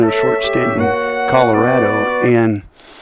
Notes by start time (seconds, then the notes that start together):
0.00 A3 A4 C#5
0.06 E5
0.42 G4
0.76 A#3 F#4 F#5
1.52 B3 B4 D5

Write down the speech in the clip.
a short stint in Colorado, and